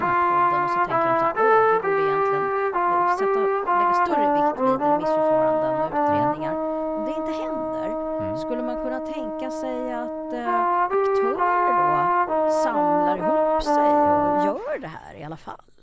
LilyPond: \new Staff \with { instrumentName = "trombone" } { \time 4/4 \tempo 4 = 132 f'2 e'4 a'4 | g'2 f'4 g'4 | f'4 d'4 c'8 d'8 dis'4~ | dis'4 d'4 dis'2~ |
dis'1~ | dis'2. f'4 | g'4 f'2 dis'4 | d'4 dis'4 d'2 | }